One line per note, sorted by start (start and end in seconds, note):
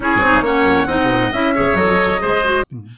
0.00 0.20 C#4
0.00 0.20 E4
0.00 0.43 G#4
0.00 0.45 C#5
0.20 0.41 C4
0.20 0.44 D#4
0.41 0.85 A#3
0.41 0.87 C#4
0.41 0.87 C#5
0.41 1.32 F#5
0.86 1.30 C4
0.86 1.31 D#4
0.86 1.53 D#5
1.32 1.75 C#4
1.32 1.55 E4
1.32 1.76 E5
1.55 1.77 G#4
1.55 2.21 C#5
1.75 2.19 F#3
1.75 2.19 A4
1.75 2.64 D#5
2.19 2.64 G#3
2.19 2.41 G#4
2.19 2.64 C5
2.44 2.64 F#4